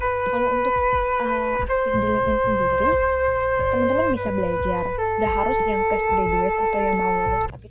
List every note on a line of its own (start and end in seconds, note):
0.00 1.66 B4
1.68 4.15 C5
4.15 4.98 B4
4.98 7.48 A4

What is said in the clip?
Kalau untuk uh, aktif di LinkedIn sendiri teman-teman bisa belajar. Gak harus yang fresh graduate atau yang mau lulus tapi